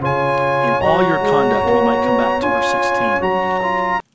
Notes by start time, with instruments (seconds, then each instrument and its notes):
0.00 tuba C#3, trombone F4, horn C#5, trumpet G#5
0.80 tuba F#3, trombone F#4, trumpet A#5
1.20 tuba G#3
1.64 tuba A#3
2.03 tuba B3
2.41 tuba C#4, trombone F4, trumpet G#5
3.20 tuba F#3, trombone F#4, trumpet A#5
3.62 trombone F4